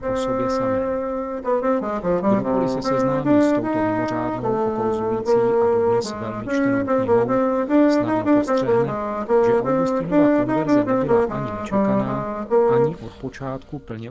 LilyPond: \new Staff \with { instrumentName = "bassoon" } { \time 4/4 \tempo 4 = 149 c'2.~ c'8 b8 | c'8 gis8 f8 g8 c4 c'4 | d'4 dis'2 a4~ | a4 ais2 gis4 |
cis'4 c'8 ais8 c'4 d'4 | dis'8 d'8 c'8 ais8 gis4 ais4 | c'4 d'4 dis'8 d'8 c'8 ais8 | gis4 g4 gis4 ais4 | }